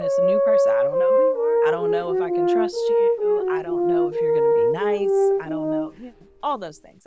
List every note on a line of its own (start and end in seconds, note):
0.00 0.91 C#5
0.91 1.35 C5
1.35 1.78 A#4
1.78 2.01 G#4
2.06 2.25 F#4
2.25 2.71 F4
2.73 3.17 A#4
3.17 3.39 G#4
3.39 3.62 F#4
3.66 4.11 F4
4.11 4.78 A#4
4.78 4.96 G#4
4.96 5.42 G4
5.45 5.91 D#4